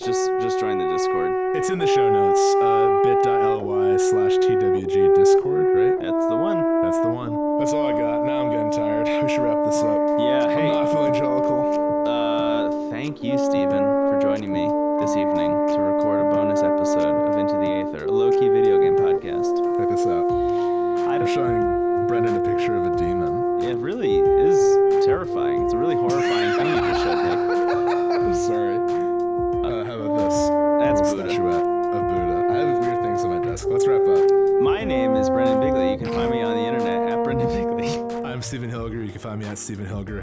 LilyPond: \new Staff \with { instrumentName = "horn" } { \time 4/4 \tempo 4 = 50 fis'4. g'4. fis'4 | g'8 fis'8 e'4 d'2~ | d'2. cis'4 | d'2. g'4 |
f'1 | g'4 f'2.~ | f'4 d'4 f'2 | g'4 c'4 ais2 | }